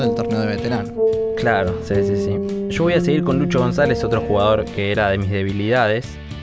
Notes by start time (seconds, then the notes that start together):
0.00 A#3
0.95 A3
1.90 G3
2.85 F3
3.79 A#3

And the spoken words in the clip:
Del torneo de veteranos. Claro, sí, sí, sí. Yo voy a seguir con Lucho González, otro jugador que era de mis debilidades.